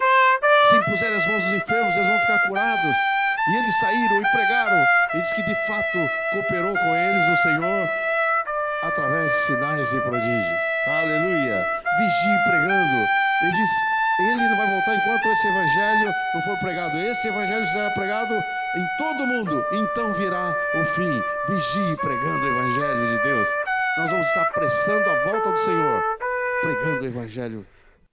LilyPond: \new Staff \with { instrumentName = "trumpet" } { \time 4/4 \tempo 4 = 71 c''8 d''8 e''4 f''4 g''4 | a''4 g''8 f''8 e''2 | f''4 e''4 d''2 | e''2 f''4 g''4 |
a''4 g''4 a''4 fis''4~ | fis''2. d''4~ | d''2 cis''4 d''4 | fis''8 e''8 d''4 a'4 b'4 | }